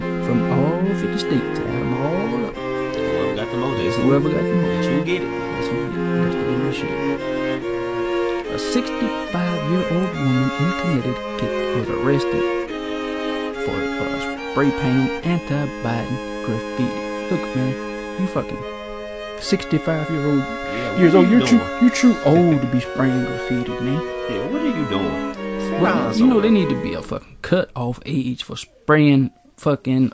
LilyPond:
<<
  \new Staff \with { instrumentName = "violin" } { \time 4/4 \tempo 4 = 71 f'4 gis'4 ais'4 c''4 | cis''4 c''4 ais'4 gis'4 | ais'8 c''8 cis''4 dis''2 | f''4 dis''4 cis''4 dis''4 |
f''4 g''4 gis''2~ | gis''2 dis''4 f''4~ | f''2. fis''4 | dis''4 e''4 cis''4 b'4 | }
  \new Staff \with { instrumentName = "violin" } { \time 4/4 c'4 f'2 g'8 a'8 | ais'4 a'4 f'2~ | f'4 ais'4 gis'8 ais'8 c''4 | cis''4 c''4 ais'4 gis'4~ |
gis'4 ais'4 c''2~ | c''2. cis''4~ | cis''1 | b'2 ais'4 gis'4 | }
  \new Staff \with { instrumentName = "viola" } { \time 4/4 gis4 c'4 cis'4 dis'4 | f'4. dis'8 cis'4 c'4 | cis'8 dis'8 f'4 dis'4 gis'4~ | gis'4. fis'8 f'4 dis'4 |
cis'2 dis'2~ | dis'2 gis'2~ | gis'2. fis'4~ | fis'4 b8 cis'8 dis'2 | }
  \new Staff \with { instrumentName = "cello" } { \time 4/4 f4. dis8 cis4 c4 | ais,4 f4 ais,4 f8 dis8 | cis8 c8 ais,8 ais8 c'4 gis4 | cis'4 gis4 ais4 c'4 |
cis'4 ais4 gis2~ | gis2. cis'4~ | cis'2. ais4 | b8 ais8 gis4 g4 gis4 | }
>>